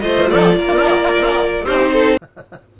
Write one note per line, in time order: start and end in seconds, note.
0.00 0.29 A3
0.00 1.65 F4
0.00 0.30 C5
0.00 0.27 D#5
0.30 0.56 F3
0.30 0.57 A4
0.30 1.65 D5
0.56 1.65 A#3
0.56 1.64 A#4
1.64 2.17 C4
1.64 2.17 D#4
1.64 1.92 G4
1.64 2.17 C5
1.92 2.17 A4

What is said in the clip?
Hurra, hurra, hurra, hurra!